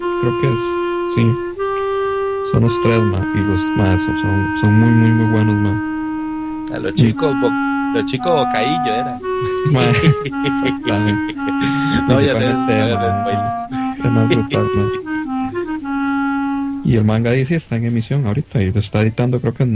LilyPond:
\new Staff \with { instrumentName = "clarinet" } { \time 4/4 \tempo 4 = 114 f'2. g'4~ | g'4 f'4 dis'2~ | dis'1~ | dis'4. cis'2 b8~ |
b4. fis'4 gis'4 cis'8~ | cis'8 dis'4 cis'2 c'8~ | c'8 ais4. c'8 cis'4 fis'8~ | fis'8 dis'8 c'8 f'16 dis'16 cis'2 | }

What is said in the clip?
creo que es. Sí. son los tres, ma, y los más son, son, muy, muy, muy buenos. A los chicos, los chicos bocaillo eran. Ma, no, ya es más brutal, ma. Y el manga dice está en emisión ahorita y lo está editando creo que en